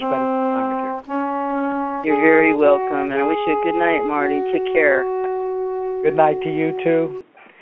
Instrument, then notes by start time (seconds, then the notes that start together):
saxophone
0.00 C4
1.05 C#4
2.06 G#4
2.57 F#4
3.10 G#4
4.11 F#4